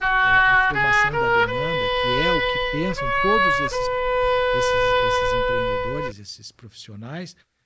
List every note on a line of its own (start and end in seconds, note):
0.00 0.74 F#4
0.74 1.11 G#4
1.12 1.47 A#4
1.47 2.95 B4
2.96 3.70 C#5
3.71 6.11 B4